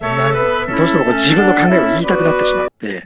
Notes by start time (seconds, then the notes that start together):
0.00 A3 A4 C#5 E5
0.33 B3 B4
0.66 C#4 E4 A4
1.04 A3 C#4
1.35 D4 F#5
1.67 C#4 E4 E5
2.02 B3 F#4 B4 D5